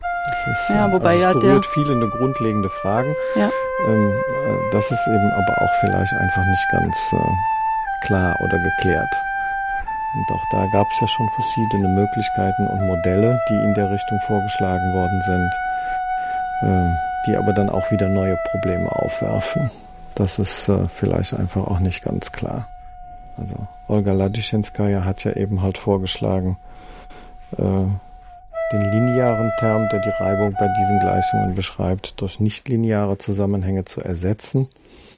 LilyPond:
\new Staff \with { instrumentName = "flute" } { \time 4/4 \tempo 4 = 61 f''4 d''2 c''4~ | c''4 f''4 g''4 a''4 | g''2 a''2 | fis''4 e''4 fis''2~ |
fis''2 e''2 | fis''1~ | fis''1~ | fis''4 e''2 fis''4 | }